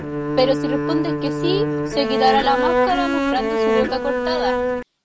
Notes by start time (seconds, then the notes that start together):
0.00 D3
1.91 A3
2.41 B3
2.90 C#4
3.36 A3
3.86 B3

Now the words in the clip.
Pero si respondes que sí, se quitará la máscara mostrando su boca cortada